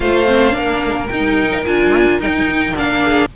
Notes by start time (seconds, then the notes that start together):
0.00 A3 F4 C5 F5
0.26 C4
0.51 A#3 D4 A#4
1.08 D#4 G5
1.65 D4 F4 G#5
2.19 D#4 G5
2.75 A#3 D4 F5
3.03 G#4